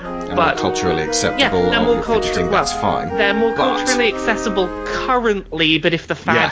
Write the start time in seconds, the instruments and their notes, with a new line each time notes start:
0.00 bassoon F3, clarinet C4, viola G#4, flute D#5
0.27 clarinet D4, flute F5
0.52 bassoon D#3, clarinet D#4, viola F#4, flute F#5
1.02 bassoon A#3, viola B4, flute F5
1.30 bassoon G#3
1.53 bassoon A#3, clarinet D4, viola A#4
1.81 viola G#4
2.03 bassoon D#3, clarinet A#3, viola F#4, flute D#5
2.55 bassoon G#3, clarinet B3, viola G#4, flute F5
3.08 bassoon A#3, clarinet C#4, viola A#4, flute G5
3.56 bassoon B3, clarinet D4, viola G#4
3.85 viola G4
4.08 bassoon C4, clarinet D#4, flute D#5
4.59 bassoon G#3, viola G#4, flute C5
4.89 clarinet F4